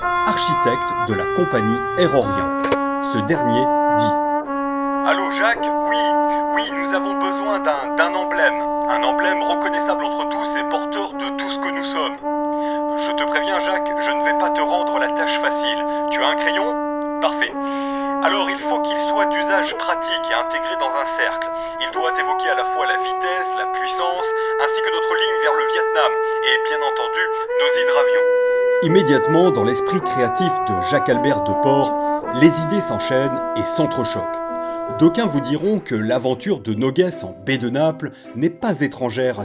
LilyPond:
\new Staff \with { instrumentName = "trombone" } { \time 4/4 \tempo 4 = 54 f'4 g'4 cis'4 d'4 | cis'4 d'4 cis'4 d'4~ | d'2 cis'4 d'4~ | d'2.~ d'8. cis'16~ |
cis'8. d'4 e'2 fis'16~ | fis'4.~ fis'16 a'2~ a'16~ | a'8. b'4~ b'16 a'8 g'8 fis'4 | d'4 e'2. | }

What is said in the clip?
architecte de la compagnie Air Orient. Ce dernier dit Jacques Oui, oui, nous avons besoin d'un emblème. Un emblème reconnaissable entre tous et porteur de tout ce que nous sommes. Je te préviens Jacques, je ne vais pas te rendre la tâche facile. Tu as un crayon? Parfait. Alors il faut qu'il soit d'usage pratique et intégré dans un cercle. Il doit évoquer à la fois la vitesse, la puissance, ainsi que notre ligne vers le Vietnam, et bien entendu nos hydravions. Immédiatement, dans l'esprit créatif de Jacques-Albert Deport, les idées s'enchaînent et s'entrechoquent. D'aucuns vous diront que l'aventure de Nogues en baie de Naples n'est pas étrangère à